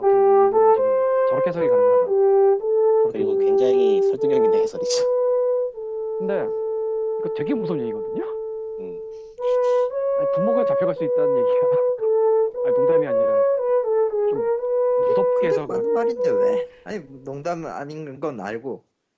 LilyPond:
\new Staff \with { instrumentName = "horn" } { \time 4/4 \tempo 4 = 115 g'4 a'8 c''4. b'4 | g'4 a'4 g'2 | a'4 b'2 a'4~ | a'1~ |
a'2 b'4 cis''4~ | cis''4 b'2 a'4 | b'4 cis''4 b'8 a'8 gis'8 ais'8 | b'2 ais'4 b'4 | }